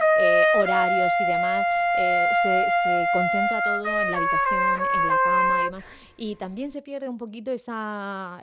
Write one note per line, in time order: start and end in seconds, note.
0.00 0.64 D#5
0.65 3.84 F5
3.84 4.14 D#5
4.14 4.45 C#5
4.45 4.77 C5
4.78 5.09 C#5
5.09 5.73 C5